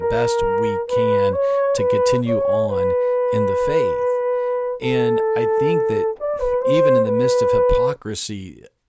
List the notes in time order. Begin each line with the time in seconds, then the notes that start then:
0.00 A#4
0.88 B4
1.32 C#5
1.77 B4
2.25 C#5
2.69 B4
4.81 A4
6.19 D5
6.39 B4
6.61 C5
7.05 B4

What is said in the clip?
best we can to continue on in the faith. And I think that even in the midst of hypocrisy,